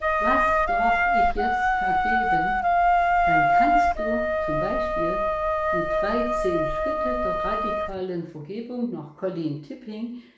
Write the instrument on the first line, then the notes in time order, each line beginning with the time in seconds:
flute
0.00 D#5
0.67 F5
1.36 F#5
2.62 F5
3.95 D#5